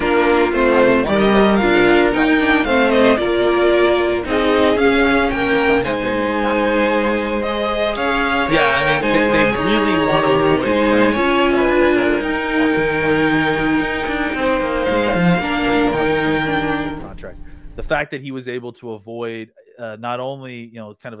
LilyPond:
<<
  \new Staff \with { instrumentName = "violin" } { \time 4/4 \tempo 4 = 113 ais'4 c''4 d''16 dis''8. f''4 | g''4 f''8 dis''8 d''2 | dis''4 f''4 g''4 gis''4~ | gis''2 dis''4 f''4 |
g''4 gis''4 ais''2 | gis''2. g''4~ | g''1 | f''2 g''2 | }
  \new Staff \with { instrumentName = "violin" } { \time 4/4 f'2 ais'2~ | ais'4 c''4 ais'2 | gis'2 ais'4 c''4~ | c''2. cis''4~ |
cis''4 c''4 cis''2 | c''4 cis''8. b'8. ais'4.~ | ais'2. c''4~ | c''4 ais'2. | }
  \new Staff \with { instrumentName = "viola" } { \time 4/4 d'4 c'4 g'4 f'4 | dis'8 d'8 c'4 f'2 | dis'4 cis'2 dis'4~ | dis'2 gis'2 |
ais'4 dis'8 gis'4. g'4 | dis'4 f'2 dis'4~ | dis'1~ | dis'4 d'4 dis'4 d'4 | }
  \new Staff \with { instrumentName = "cello" } { \time 4/4 ais4 a4 g4 d'4 | dis'4 a4 ais2 | c'4 cis'4 ais4 gis4~ | gis2. cis'4 |
ais4 gis4 dis'4 dis4 | gis4 cis'4 d'4 dis'4 | dis2 dis'8 d'8 c'8 ais8 | gis8 f8 ais4 dis2 | }
>>